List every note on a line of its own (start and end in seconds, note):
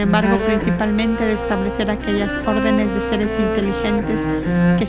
0.03 0.21 F3
0.21 0.38 G3
0.38 0.58 A3
0.62 0.79 F3
0.79 2.00 A#3
2.01 2.21 D#4
2.23 2.44 D4
2.44 2.82 C4
2.82 3.22 A#3
3.23 3.63 A3
3.63 4.02 A#3
4.02 4.43 D#3
4.45 4.81 F3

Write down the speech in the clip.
embargo, principalmente de establecer aquellas órdenes de seres inteligentes que